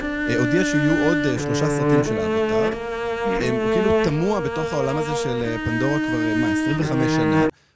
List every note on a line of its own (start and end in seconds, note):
0.00 1.36 D4
1.38 2.05 D3
2.05 2.72 A3
2.72 3.40 A#3
3.41 4.08 A3
4.08 5.44 A#3
5.44 6.80 D#4
6.83 7.50 D#3